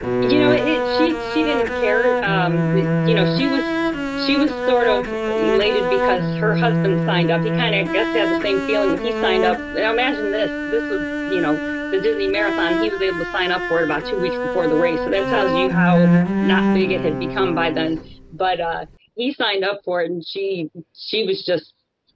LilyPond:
\new Staff \with { instrumentName = "cello" } { \time 4/4 \tempo 4 = 107 b,4 b4 ais4 b4 | e2 e'4 cis'4 | b4 a4 b4 e4~ | e2 e'4 cis'4 |
a4 d'2.~ | d'2 e'4 f'4~ | f'4 b2 c'4 | f4 g4 c2 | }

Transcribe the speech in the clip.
you know, it, she she didn't care. Um, it, you know, she was she was sort of elated because her husband signed up. He kind of, I guess, had the same feeling, but he signed up. Now imagine this: this was, you know, the Disney Marathon. He was able to sign up for it about two weeks before the race, so that mm-hmm. tells you how not big it had become by then. But uh, he signed up for it, and she she was just